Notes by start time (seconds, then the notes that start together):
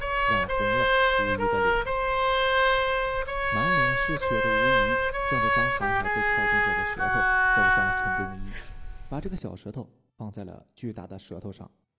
0.00 C#5
0.48 C5
1.38 A#4
1.85 C5
3.26 C#5
4.20 C5
5.12 C#5
5.80 G4
6.03 G#4
6.97 F#4